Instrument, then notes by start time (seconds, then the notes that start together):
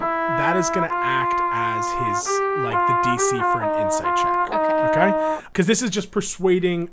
trombone
0.00 E4
0.89 F4
2.26 G4
2.72 F4
3.17 G4
3.40 F4
3.60 D#4
4.03 F4
4.51 D#4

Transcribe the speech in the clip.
that is gonna act as his like the DC for an insight check. Okay. Okay. Because this is just persuading.